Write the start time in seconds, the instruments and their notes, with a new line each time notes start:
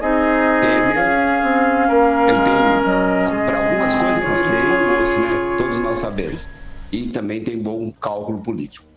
0.00 bassoon C4, clarinet D#4, oboe G#4, flute D#5
0.94 clarinet C#4, bassoon C#4, flute F5
1.42 bassoon C4
1.88 bassoon A#3, oboe A#4
2.35 bassoon G#3
2.84 bassoon F#3, flute D#5
3.29 bassoon G#3, oboe G#4
3.74 clarinet C4
4.21 bassoon C#3, clarinet F4, flute C#5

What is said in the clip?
Temer. Ele tem, para algumas coisas, ele Ok. tem muito bom gosto, né? Todos nós sabemos. E também tem bom cálculo político.